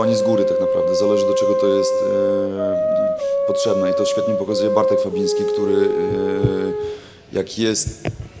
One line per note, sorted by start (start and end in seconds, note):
0.00 2.55 C5
2.56 3.19 D#5
3.19 4.46 C#5
4.46 5.09 C5
5.09 7.00 G#4